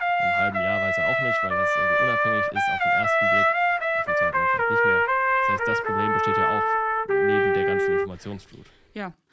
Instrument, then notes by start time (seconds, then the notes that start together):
trumpet
0.00 F5
0.53 E5
1.49 D5
2.55 G5
2.80 F5
3.04 E5
3.53 F5
3.80 E5
4.07 D5
4.33 C5
4.58 A#4
5.07 C5
5.59 A#4
5.84 A4
7.08 G4